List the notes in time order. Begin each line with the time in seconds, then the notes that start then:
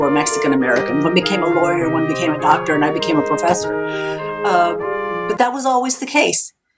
0.00 A#3 F4 A#4 D5
0.28 A3
0.59 G3 G4 D#5
0.88 F3
1.20 D#3 G#4 F5
1.51 D3 F4
1.78 C3 G4 D#5
2.10 C5
2.38 F3 G#4 C#5
2.69 G3 D#4 A#4
2.99 G#3 C5
3.31 G#4
3.60 D#3 A#4
3.89 G4
4.17 G#3 G#4 C5
4.78 G3 F4 D5
5.10 F3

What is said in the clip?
were Mexican American. One became a lawyer, one became a doctor, and I became a professor. Um, but that was always the case.